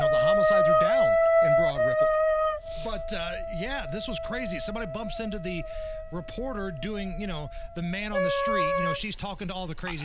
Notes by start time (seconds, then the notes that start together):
0.00 D#5
0.86 E5
1.74 D#5
2.56 E5
8.12 C#5